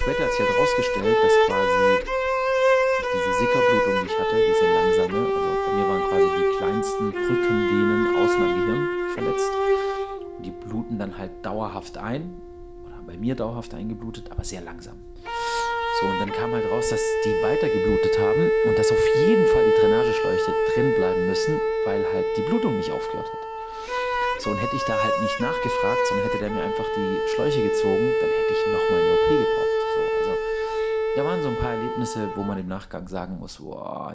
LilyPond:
\new Staff \with { instrumentName = "violin" } { \time 4/4 \tempo 4 = 59 b'4 a'8 b'8 c''4 b'4 | a'4 g'2 f'4~ | f'4 g'4 f'2~ | f'2. ais'4 |
a'1~ | a'2.~ a'8 b'8 | cis''4 b'4 a'2~ | a'1 | }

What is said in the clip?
später hat sich halt rausgestellt, dass quasi diese Sickerblutung, die ich hatte, diese langsame, also bei mir waren quasi die kleinsten Brückenvenen außen am Gehirn verletzt und die bluten dann halt dauerhaft ein oder bei mir dauerhaft eingeblutet, aber sehr langsam. So, und dann kam halt raus, dass die weiter geblutet haben und dass auf jeden Fall die Drainageschläuche drin bleiben müssen, weil halt die Blutung nicht aufgehört hat. So, und hätte ich da halt nicht nachgefragt, sondern hätte der mir einfach die Schläuche gezogen, dann hätte ich nochmal eine OP gebraucht. So, also da waren so ein paar Erlebnisse, wo man im Nachgang sagen muss, boah,